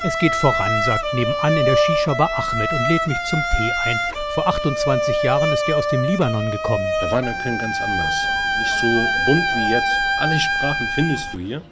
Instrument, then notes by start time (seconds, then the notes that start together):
violin
0.00 E5
1.03 D5
2.09 E5
3.08 F5
4.14 D5
6.22 D#5
7.22 G5